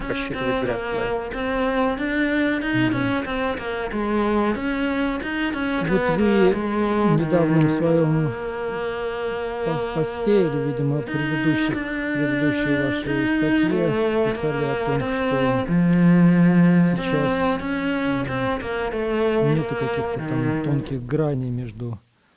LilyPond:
\new Staff \with { instrumentName = "cello" } { \time 4/4 \tempo 4 = 92 cis'8 c'8 ais4 c'4 d'4 | dis'8 cis'8 c'8 ais8 gis4 cis'4 | dis'8 cis'8 b8 ais8 gis4 dis4 | ais1~ |
ais4 dis'4 d'2 | dis'4 a4 ais4 c'4 | f2 c'4 cis'4 | c'8 ais8 a4 ais4 dis4 | }